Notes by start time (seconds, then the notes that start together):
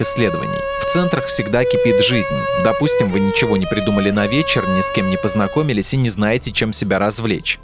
0.00 C#5
1.59 B4
2.10 C#5
2.83 B4
3.10 A#4
3.62 D#5
4.16 C#5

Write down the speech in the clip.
исследований. В центрах всегда кипит жизнь. Допустим, вы ничего не придумали на вечер, ни с кем не познакомились и не знаете, чем себя развлечь.